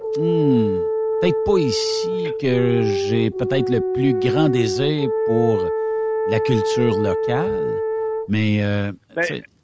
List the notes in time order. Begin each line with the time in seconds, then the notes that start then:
0.00 A4
2.47 G4
3.31 F#4
4.95 A4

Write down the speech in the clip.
Hmm, peut-être pas ici que j'ai peut-être le plus grand désir pour la culture locale, mais euh, Ben,